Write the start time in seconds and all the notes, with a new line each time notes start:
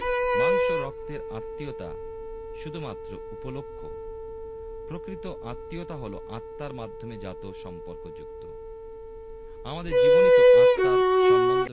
0.00 B4
0.85 A4
9.91 B4
10.78 F#4